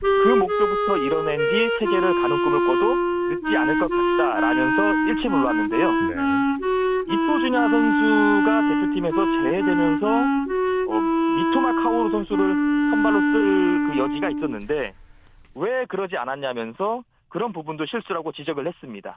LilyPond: \new Staff \with { instrumentName = "clarinet" } { \time 4/4 \tempo 4 = 132 g'4 gis'2 ais'4 | f'2.~ f'8 dis'8~ | dis'8 f'4 dis'2 cis'8 | dis'8 e'4 cis'4 fis'4 e'8~ |
e'8 d'2.~ d'8 | e'4 d'4 cis'4 fis'4 | e'2. d'4~ | d'1 | }